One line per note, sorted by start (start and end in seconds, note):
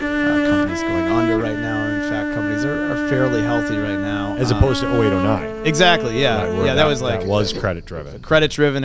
0.00 0.67 D4
0.67 1.40 E4
1.41 4.66 D4
4.66 5.38 C#4
5.38 7.54 A3